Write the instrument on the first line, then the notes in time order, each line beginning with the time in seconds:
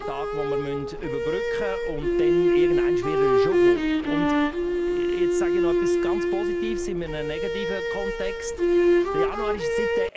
viola
0.00 G#4
1.03 A#4
2.02 F4
3.02 G4
3.51 F4
3.76 D#4
4.05 D4
4.52 F4
7.07 A#4
8.58 F4
9.04 G4
9.33 G#4
9.58 A#4